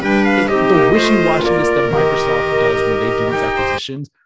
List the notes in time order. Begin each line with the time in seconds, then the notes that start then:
0.00 G3 D4 B4 G5
0.24 F5
0.47 C4 D#4 G4 D#5
0.73 A#3
0.92 A3 F4 C5
1.43 A#3 A#4 D5
1.90 D#3 G4 D#5
3.31 D#4 G5
3.56 C5